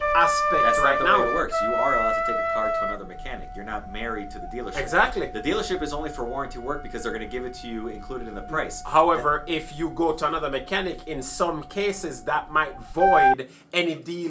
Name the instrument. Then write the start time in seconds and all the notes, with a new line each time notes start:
flute
0.00 D5
1.51 E5
2.95 F#5
12.99 G5